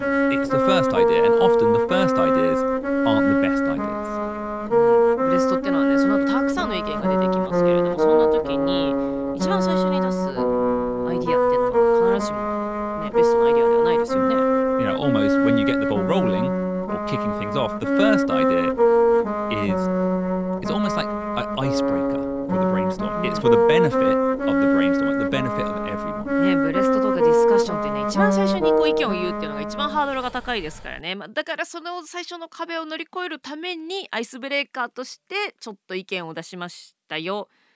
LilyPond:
\new Staff \with { instrumentName = "bassoon" } { \time 4/4 \tempo 4 = 64 cis'8 c'8 ais4 c'4 cis'4 | gis4 ais8 c'8 cis'4 gis8 fis8 | f8 dis8 cis4 fis4 b,4 | b8 ais8 gis4 ais4 c'4 |
cis'4 fis4 gis4 cis'8 c'8 | ais8 gis8 fis4 gis4 cis4 | fis8 gis8 ais8 c'8 cis'4 gis4 | cis'8 c'8 ais8 gis8 g8 dis8 gis4 | }